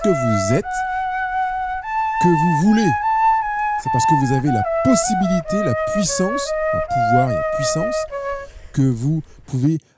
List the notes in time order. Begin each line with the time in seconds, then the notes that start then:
0.00 E5
0.62 F#5
1.82 A5
2.64 G#5
3.01 A5
3.41 G#5
3.85 A5
4.21 G#5
4.45 F#5
4.64 E5
5.03 F#5
5.22 E5
5.44 D#5
6.07 C#5
6.46 D#5
6.87 F5
7.26 D#5
8.09 C#5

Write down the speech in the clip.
que vous êtes que vous voulez. C'est parce que vous avez la possibilité, la puissance, un pouvoir, il y a puissance, que vous pouvez